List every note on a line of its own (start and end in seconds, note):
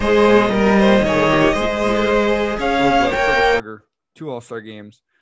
0.00 0.49 G#3
0.00 0.49 G#4
0.00 0.51 C5
0.00 2.59 D#5
0.49 1.00 G3
0.49 1.00 A#4
0.49 0.79 A#4
0.79 1.04 C5
1.01 1.53 D#3
1.01 1.54 C#5
1.07 1.30 G#4
1.30 1.56 G4
1.54 2.58 G#3
1.54 3.11 G#4
1.54 2.57 C5
2.58 3.10 C#4
2.58 3.60 C#5
2.58 3.11 F5
3.11 3.60 A#3
3.11 3.60 A#4
3.11 3.60 G5